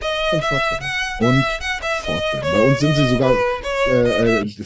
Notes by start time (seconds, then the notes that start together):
0.01 D#5
0.40 E5
0.80 F#5
1.21 E5
1.60 F#5
1.82 E5
2.03 D#5
2.42 C#5
2.80 D#5
3.21 B4
3.63 C#5
4.05 D#5
4.26 E5